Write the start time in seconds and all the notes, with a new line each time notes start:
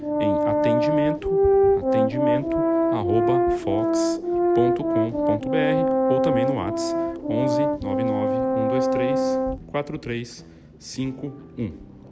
0.00 D4
1.21 G4
1.80 C4
2.11 D4
2.41 E4
2.99 F4
3.59 E4
4.22 F4
4.79 E4
5.12 D4
5.39 C4
6.59 E4
7.22 D4
7.79 C4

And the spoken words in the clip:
em atendimento atendimento arroba www.cafeinacultura.com.br ou também no WhatsApp 11 99 123 4351.